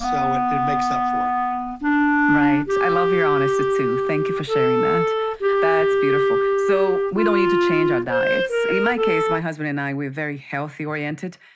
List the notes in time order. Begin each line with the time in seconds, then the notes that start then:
0.00 B3
1.81 D4
2.65 G4
4.47 A4
5.40 G4
7.14 F4
8.08 C5
8.49 A#4
8.95 A4